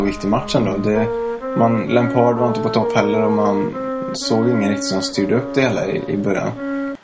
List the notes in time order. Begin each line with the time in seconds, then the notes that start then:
0.01 G#3
0.92 A#3
1.39 C4
1.86 C#4
2.34 A3
2.79 A#3
3.71 C4
4.19 C#4
5.12 C#3
6.54 C#4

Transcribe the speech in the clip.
viktig match ändå. Det, man, Lampard var inte på topp heller och man såg ingen riktigt som styrde upp det hela i, i början.